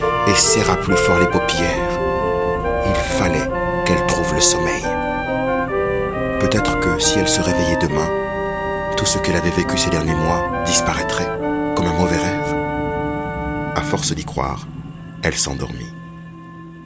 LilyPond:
<<
  \new Staff \with { instrumentName = "trumpet" } { \time 4/4 \tempo 4 = 137 d''4 e''4 f''4 g''4 | a''2 g''2 | a''2. g''4~ | g''4 d''4 dis''4 f''4 |
g''4 a''4 ais''2~ | ais''2. a''4 | g''4 a''8 g''8 fis''2~ | fis''1 | }
  \new Staff \with { instrumentName = "horn" } { \time 4/4 ais'2 c''4 d''8 c''8~ | c''2 d''4 c''4~ | c''2. d''4 | c''4 b'4 c''4 ais'4~ |
ais'4 c''4 d''2~ | d''2 e''4 c''4 | d''4 a'2.~ | a'1 | }
  \new Staff \with { instrumentName = "trombone" } { \time 4/4 f'4 g'4 f'4. e'8 | f'2. e'4 | f'2. d'4 | dis'8 f'8 g'2 f'4 |
dis'2 g'2~ | g'2. f'4~ | f'4 e'4 d'2~ | d'1 | }
  \new Staff \with { instrumentName = "tuba" } { \time 4/4 ais4 a8 g8 a4 ais8 c'8 | f8 g8 a4 ais4 c'4 | f2 f'4 b4 | c'4 g4 c'4 d'4 |
dis'4 c'4 g2~ | g2 c'4 f'4 | b4 cis'4 d'2 | d1 | }
>>